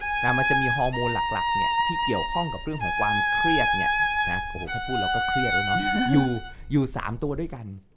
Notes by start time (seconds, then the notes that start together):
0.00 G#5
0.92 A#5
2.79 G#5
4.66 F#5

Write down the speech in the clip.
นะมันจะมีฮอร์โมนหลักๆเนี่ยที่เกี่ยวข้องกับเรื่องของความเครียดเนี่ยนะโอ้โหแค่พูดเราก็เครียดแล้วเนาะอยู่ อยู่ 3 ตัวด้วยกัน